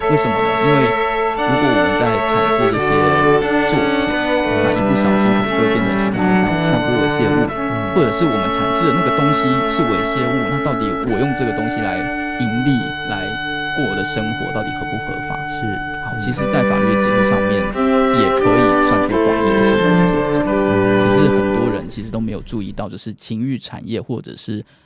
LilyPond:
<<
  \new Staff \with { instrumentName = "oboe" } { \time 4/4 \tempo 4 = 88 e''2 fis''4 e''4 | d''4 fis''2 e''4~ | e''4 fis''2 e''4~ | e''1~ |
e''16 fis''2.~ fis''8.~ | fis''1 | d''2 e''4 d''4 | c''2 b'2 | }
  \new Staff \with { instrumentName = "violin" } { \time 4/4 cis''2 d''4 cis''4 | a'2 b'2 | a'1~ | a'1~ |
a'1~ | a'1 | b'2 g'2 | a'2 g'2 | }
  \new Staff \with { instrumentName = "saxophone" } { \time 4/4 a'2.~ a'8. g'16 | fis'4 d'2. | cis'4 d'2 cis'4~ | cis'1~ |
cis'16 d'2.~ d'8.~ | d'1~ | d'2 c'4 d'4 | e'4 d'2. | }
  \new Staff \with { instrumentName = "cello" } { \time 4/4 a2 d'4 a4 | d4 d'8 cis'8 b8 a8 g4 | a8 g8 fis8 e8 d4 a4~ | a1~ |
a16 d'2 d4.~ d16~ | d1 | g2 c'4 b4 | a8 g8 f8 d8 g2 | }
>>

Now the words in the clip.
为什么呢？因为如果我们在产制这些作品嗯啊，一不小心可能就会变成刑法二三五散播猥亵物，嗯或者是我们产制的那个东西是猥亵物，那到底我用这个东西来盈利来过我的生活，到底合不合法？是好，嗯其实，在法律的解释上面。也可以算作广义的性工作者，嗯哼。只是很多人其实都没有注意到，就是情欲产业或者是